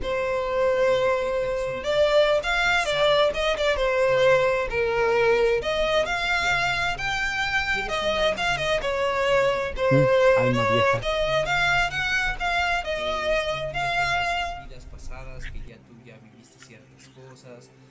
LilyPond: \new Staff \with { instrumentName = "violin" } { \time 4/4 \tempo 4 = 131 c''1 | d''4~ d''16 f''4 d''4 dis''8 d''16~ | d''16 c''2 ais'4.~ ais'16~ | ais'16 dis''4 f''2 g''8.~ |
g''4~ g''16 dis''4 f''8 dis''8 cis''8.~ | cis''4~ cis''16 c''4.~ c''16 cis''4 | dis''4 f''4 fis''4 f''4 | dis''2 f''2 | }